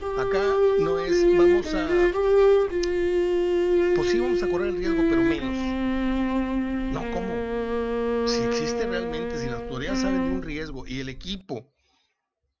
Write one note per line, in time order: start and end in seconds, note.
0.00 1.08 G4
1.08 1.62 F4
1.64 1.87 D#4
1.87 2.13 F4
2.13 2.67 G4
2.70 4.84 F4
4.84 5.38 E4
5.39 7.00 C4
7.00 9.84 A#3
9.87 10.41 C4